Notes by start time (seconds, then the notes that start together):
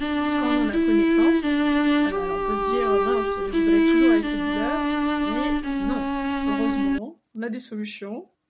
0.00 D4
0.73 E4
1.42 D4
2.11 G4
3.53 E4
4.22 D4
5.63 C#4